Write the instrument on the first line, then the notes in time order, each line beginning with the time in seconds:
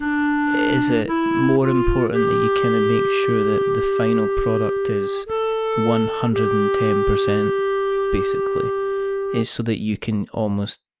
clarinet
0.00 D4
1.05 E4
1.61 F4
2.11 G4
5.26 A4
6.32 G4